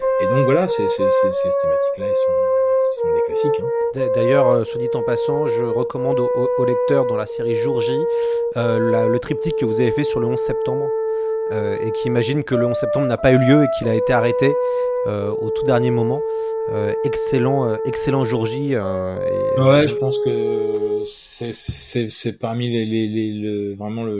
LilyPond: \new Staff \with { instrumentName = "horn" } { \time 4/4 \tempo 4 = 91 c''4 ais'8 c''8 cis''4 c''4~ | c''8 ais'8 a'8 ais'8 c''4 ais'4~ | ais'4 b'2 ais'4~ | ais'4 b'4 a'2~ |
a'2. d''4 | e''4 b'2 a'4~ | a'1~ | a'8 cis''8 c''4 gis'2 | }